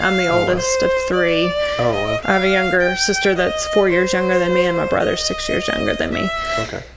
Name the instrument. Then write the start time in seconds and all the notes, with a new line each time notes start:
violin
0.00 F5
0.56 C5
1.13 D5
1.92 D#5
2.22 F5
2.80 G5
3.35 D#5
3.89 C5
4.99 D#5
6.11 E5